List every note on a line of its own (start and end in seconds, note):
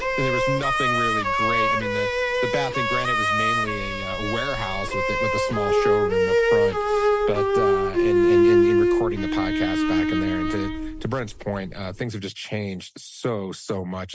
0.00 0.61 C5
0.62 1.23 D#5
1.23 1.80 C#5
1.80 2.72 B4
2.74 3.04 C#5
3.04 3.65 D#5
3.66 4.88 C#5
4.90 5.51 C5
5.52 6.10 G#4
6.10 6.71 A#4
6.71 7.32 G#4
7.34 7.93 G4
7.93 9.16 F4
9.16 10.99 D#4